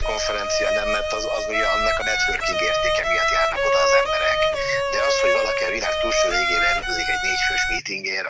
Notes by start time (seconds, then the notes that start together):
0.02 D#5
1.52 E5
2.00 F#5
2.40 E5
2.52 D#5
3.03 E5
3.55 C#5
4.05 D#5
4.54 C#5
5.82 D#5
6.30 F5
6.82 F#5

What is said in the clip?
konferencia nem, mert az, az ugye annak a networking értéke miatt járnak oda az emberek, de az, hogy valaki a világ túlsó végével elutazik egy négyfős meetingért,